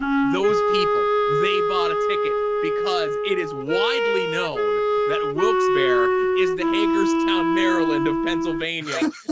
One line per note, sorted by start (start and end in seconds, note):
0.00 0.39 C#4
0.39 3.67 G#4
3.67 4.49 A#4
4.53 5.35 G#4
5.35 6.57 F#4
6.57 8.63 E4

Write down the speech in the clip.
Those people, they bought a ticket because it is widely known that Wilkes-Barre is the Hagerstown, Maryland of Pennsylvania.